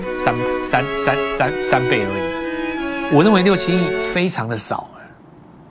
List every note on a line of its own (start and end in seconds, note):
0.00 0.71 B3
0.00 0.72 F#4
0.00 0.69 B4
0.06 0.72 D#4
0.70 1.39 C#4
0.70 1.41 G#4
0.70 1.39 C#5
0.70 1.39 E5
1.39 2.08 D#4
1.39 2.06 F#4
1.39 2.77 B4
1.39 2.09 F#5
2.06 3.44 E4
2.06 2.44 E4
2.06 3.47 G#5
2.44 2.76 D#4
2.76 3.11 C#4
2.76 4.16 C#5
3.12 3.47 B3
3.46 4.16 A3
3.46 4.15 F#4
3.46 4.16 F#5